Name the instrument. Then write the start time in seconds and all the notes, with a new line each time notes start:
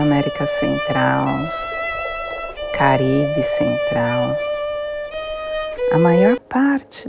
violin
0.00 D5
1.26 E5
2.56 D5
5.10 D#5
5.77 B4